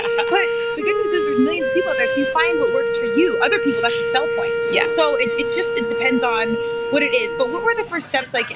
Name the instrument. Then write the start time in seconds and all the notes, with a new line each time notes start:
clarinet
0.00 A#4
0.78 G#4
1.56 C5
2.35 A#4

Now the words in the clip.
but the good news is there's millions of people out there, so you find what works for you. Other people, that's a sell point. Yeah. So it, it's just it depends on what it is. But what were the first steps like?